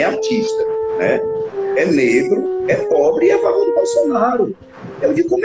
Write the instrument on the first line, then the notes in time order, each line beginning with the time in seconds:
horn
0.00 A4
1.52 G4
1.87 F#4
2.75 G#4
3.07 A#4